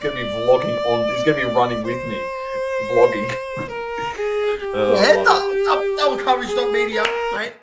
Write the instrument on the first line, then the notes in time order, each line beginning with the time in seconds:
violin
0.00 D5
1.84 C5
3.68 A#4
4.16 G#4
4.59 G4
6.46 G#4
6.91 A#4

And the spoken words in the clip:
gonna be vlogging on he's gonna be running with me. Vlogging. Oh, I yeah, love double, double, double coverage dot media, mate.